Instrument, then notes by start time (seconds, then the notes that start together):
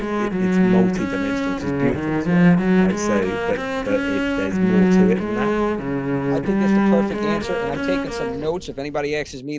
cello
0.00 G#3
0.31 F#3
0.97 C#4
1.61 C#3
1.94 D#3
2.25 F3
2.57 F#3
2.91 G#3
3.22 A#3
3.56 C4
3.85 C#4
4.51 F#3
5.19 G#3
5.79 C#3
6.45 G3
7.13 G#3
7.41 A#3
7.75 C#4
8.06 A#3